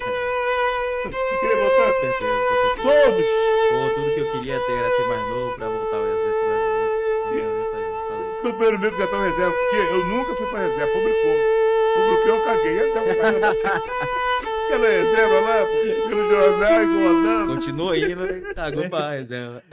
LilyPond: \new Staff \with { instrumentName = "violin" } { \time 4/4 \tempo 4 = 108 b'2 c''2 | b'4 a'2. | b'2 a'2~ | a'1 |
b'2. a'4~ | a'1~ | a'4 b'4 a'2~ | a'4 gis'4 e'2 | }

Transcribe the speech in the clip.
É, Não queria voltar? com certeza, com certeza. Todos! Pô, tudo que eu queria ter era ser mais novo pra voltar ao Exército Brasileiro. A maioria faz, falei. Os companheiros meus que já estão em reserva, porque eu nunca fui para reserva, publicou. Publicou, eu caguei. Reserva, caramba. Aquela reserva lá, pô, pelo jornal, engordando. Continua indo e cagou pra reserva.